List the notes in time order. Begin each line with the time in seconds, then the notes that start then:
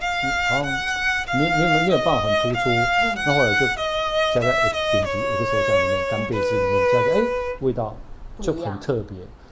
0.00 F5
0.63 F#5
1.27 F5
1.89 D#5
2.53 F5
3.16 F#5
3.76 D#5
4.41 E5
4.73 D#5
5.04 C#5
6.32 B4